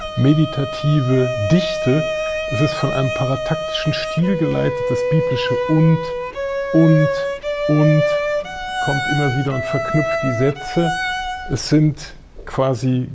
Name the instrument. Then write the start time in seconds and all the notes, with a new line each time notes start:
violin
0.00 D#5
4.22 B4
6.33 C#5
7.42 D5
8.44 F#5
9.50 E5
10.55 F#5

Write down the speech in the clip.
meditative Dichte. Es ist von einem parataktischen Stil geleitet, das biblische und, und, und kommt immer wieder und verknüpft die Sätze. Es sind quasi